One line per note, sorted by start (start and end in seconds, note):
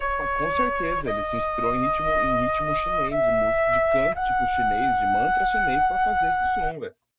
0.00 1.03 C#5
1.06 3.10 D#5
3.10 4.14 E5
4.14 6.71 F#5